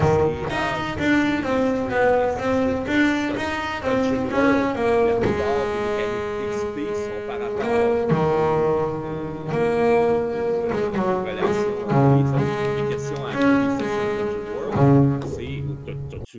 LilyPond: \new Staff \with { instrumentName = "double bass" } { \time 4/4 \tempo 4 = 126 dis4 dis'4 d'4 c'4 | b4 c'4 d'4 dis'4 | c'4 cis'4 ais4 gis4~ | gis1 |
ais4 dis2. | ais2~ ais8 gis8 fis4 | gis4 cis4 gis2 | cis'4 gis2 cis4 | }